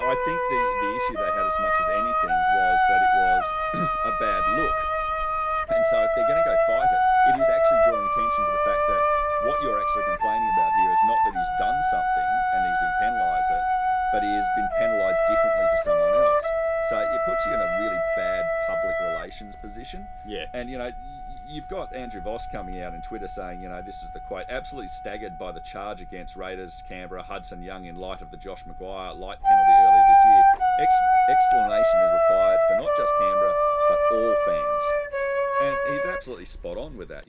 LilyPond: \new Staff \with { instrumentName = "flute" } { \time 4/4 \tempo 4 = 53 b'4 dis''4 fis''4 dis''4~ | dis''4 e''4 fis''8 e''8 d''4~ | d''4 a''4 fis''2~ | fis''4 e''4 d''8 e''4.~ |
e''4 fis''2.~ | fis''1~ | fis''2 g''4 fis''4 | e''4 d''2 cis''4 | }